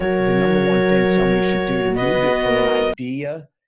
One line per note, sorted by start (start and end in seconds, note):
0.00 1.94 F#3
0.00 2.93 F#4
0.00 1.96 A#4
0.00 1.95 C#5
1.94 2.93 B3
1.94 2.45 B4
1.94 2.94 D#5
2.45 2.94 A#4